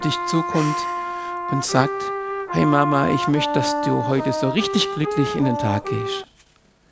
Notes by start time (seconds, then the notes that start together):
0.00 F4
1.67 G4
2.48 F4
3.33 D4
4.17 D#4
4.57 G4
5.03 G#4
5.40 D4
5.84 G4